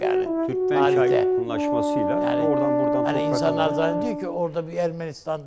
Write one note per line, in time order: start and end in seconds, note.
0.00 0.25 F#4
0.25 0.48 E4
0.48 1.46 F#4
1.46 4.41 D4